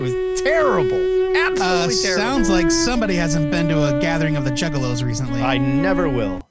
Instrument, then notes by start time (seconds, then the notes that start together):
viola
0.00 F#4
2.33 E4
2.93 D4
5.25 C#4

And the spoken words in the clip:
was terrible absolutely Uh, terrible sounds like somebody hasn't been to a gathering of the Juggalos recently. i never will